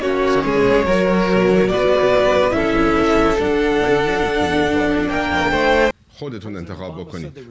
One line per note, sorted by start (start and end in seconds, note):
0.00 0.43 A#3
0.00 0.86 C#4
0.00 0.43 F#4
0.00 1.68 C#5
0.44 0.86 G#3
0.44 0.85 G#4
0.85 1.70 F#3
0.85 2.51 F#4
0.85 1.69 A#4
1.68 2.52 B3
1.68 2.55 B4
1.68 2.51 D5
2.51 3.37 C#4
2.51 3.35 E4
2.51 5.09 A4
2.51 3.36 E5
3.38 5.91 D4
3.38 5.08 D4
3.38 5.08 F#5
5.08 5.50 A#3
5.08 5.51 A#4
5.08 5.91 G5
5.50 5.91 A3
5.50 5.91 C5